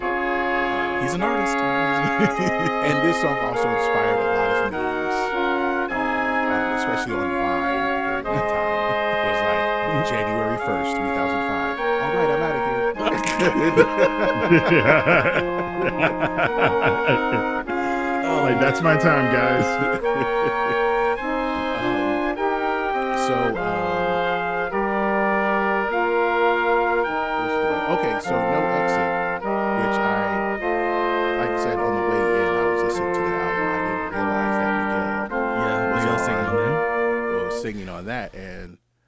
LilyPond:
<<
  \new Staff \with { instrumentName = "trumpet" } { \time 4/4 \tempo 4 = 51 cis''4 f''4 dis''4 f''4 | fis''4 gis''8 fis''8 f''4 dis''4~ | dis''4 f''4 g''4 gis''4~ | gis''2 fis''4 f''4 |
dis''8 f''8 g''4 gis''4 g''4 | f''4 d''4 f''4 g''4 | f''4 dis''2 d''4 | c''4 ais'4 c''4 d''4 | }
  \new Staff \with { instrumentName = "oboe" } { \time 4/4 gis'4 cis''4 dis''4 cis''8 c''8 | ais'4 gis'4 cis''4 c''4~ | c''4 cis''2 c''4~ | c''2 ais'4 gis'8 ais'8 |
c''4 cis''4 c''4 ais'8 dis''8 | c''4 ais'2. | a'4 ais'4 c''4 ais'4 | a'4 g'4 f'2 | }
  \new Staff \with { instrumentName = "saxophone" } { \time 4/4 f'4 gis'2. | fis'8 f'8 dis'4 f'8 fis'8 gis'4~ | gis'2 ais'4 dis'4~ | dis'4 f'8 dis'8 cis'8 dis'8 f'8 fis'8 |
gis'4 ais'4 dis'8 f'8 g'4 | gis'4 g'4 f'4 dis'8 d'8 | c'4 g'4 f'2~ | f'8 dis'8 d'4 c'4 ais4 | }
  \new Staff \with { instrumentName = "bassoon" } { \time 4/4 cis4 cis'4 c'4 ais4 | dis'8 cis'8 c'4 cis'4 gis4~ | gis4 cis'4 ais4 gis4~ | gis4 f4 ais8 c'8 cis'4 |
c'4 ais4 c'8 d'8 dis'8 c'8 | f4 g4 ais4 dis4 | f4 g4 a4 ais4 | f4 g4 a4 ais4 | }
>>